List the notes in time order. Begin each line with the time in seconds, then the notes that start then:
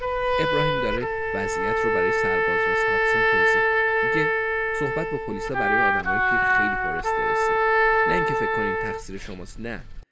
0.00 B4
1.00 A4
5.53 G4
6.04 F#4
7.03 A4